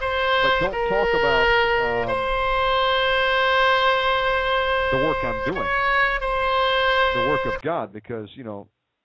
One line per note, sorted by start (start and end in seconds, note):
0.00 0.69 C5
0.72 2.07 A#4
2.07 5.52 C5
5.54 6.20 C#5
6.20 7.58 C5